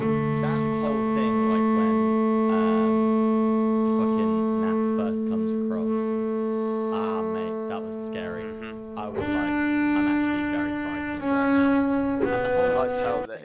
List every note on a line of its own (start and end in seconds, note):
0.00 9.15 A3
9.20 11.20 D4
11.20 12.21 C#4
12.24 13.25 B3